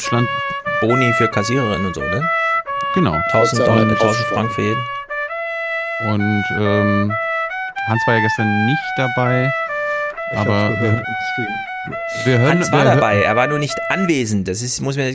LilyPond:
\new Staff \with { instrumentName = "trumpet" } { \time 4/4 \tempo 4 = 136 cis''4. d''8 e''4 cis''4~ | cis''8 d''8 e''4 cis''4 e''4 | d''2 cis''4. d''8 | e''2 fis''4 d''4 |
e''4 fis''8 g''8 a''4 g''4 | fis''4 e''4 d''4 e''4~ | e''4 fis''4 g''8 fis''8 e''4~ | e''4 d''2 e''4 | }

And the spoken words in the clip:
Deutschland? Boni für Kassiererinnen und so, ne? Genau. 1000 Dollar, 1000 Franken für jeden. Und ähm, Hans war ja gestern nicht dabei. Ich aber gehört wir, im Stream. wir hören, Hans war wir, dabei, er war nur nicht anwesend. Das ist, muss man